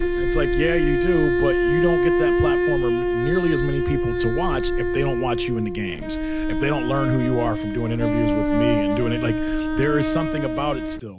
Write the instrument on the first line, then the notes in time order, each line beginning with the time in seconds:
viola
0.00 F4
6.00 D#4
7.99 D4
8.99 D#4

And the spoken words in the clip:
and it's like, yeah, you do, but you don't get that platform or nearly as many people to watch if they don't watch you in the games. If they don't learn who you are from doing interviews with me and doing it, like there is something about it still.